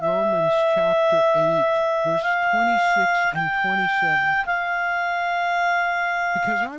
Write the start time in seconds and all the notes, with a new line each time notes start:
0.00 E5
2.22 F5
3.34 G5
4.45 F5